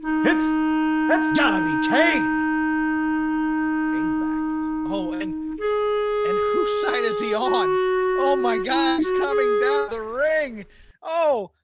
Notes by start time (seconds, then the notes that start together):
0.00 D#4
5.58 G#4
7.41 F#4
8.68 E4
9.00 F#4
9.26 G#4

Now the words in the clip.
it's it's gotta be Kane. Kane's back. Oh, and and whose side is he on? Oh my God, he's coming down the ring. Oh,